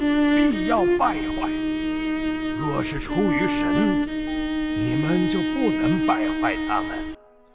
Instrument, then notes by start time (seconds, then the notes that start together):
viola
0.00 D4
0.52 D#4
0.77 F4
1.00 D#4
3.08 D4
4.07 D#4